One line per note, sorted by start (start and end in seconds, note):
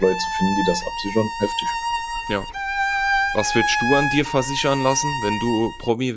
0.00 0.81 A5
0.81 2.50 A#5
2.53 3.36 G5
3.36 4.21 G#5
4.23 5.90 A#5